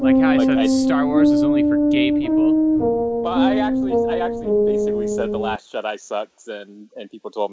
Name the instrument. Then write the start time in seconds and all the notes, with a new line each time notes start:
tuba
0.00 C4
1.11 D4
2.23 D#4
2.79 A#3
3.34 C4
3.89 A#3
4.43 G#3